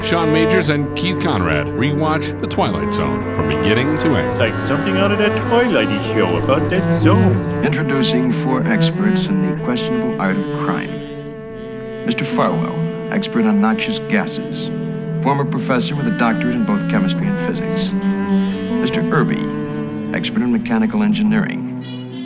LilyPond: \new Staff \with { instrumentName = "cello" } { \time 4/4 \tempo 4 = 94 a4 d2. | gis4 a4 b4 cis'4 | a8 b8 cis'8 a8 d8 e8 fis8 d8 | a4 d8 e8 fis8 d8 a4 |
d4 a2.~ | a1~ | a4 d'4 cis'4 b8 a8 | g4 a4 d2 | }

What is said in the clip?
Sean Majors and Keith Conrad. Rewatch The Twilight Zone from beginning to end. It's like something out of that Twilighty show about that zone. Introducing four experts in the questionable art of crime. Mr. Farwell, expert on noxious gases, former professor with a doctorate in both chemistry and physics. Mr. Erbe, expert in mechanical engineering.